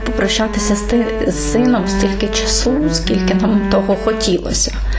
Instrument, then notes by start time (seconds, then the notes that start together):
cello
0.00 A3
0.43 G#3
0.87 A3
1.32 D3
1.75 G3
2.16 A3
2.64 D3
2.81 E3
3.05 F#3
3.48 G3
3.94 A3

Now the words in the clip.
попрощатися з сином стільки часу, скільки нам того хотілося.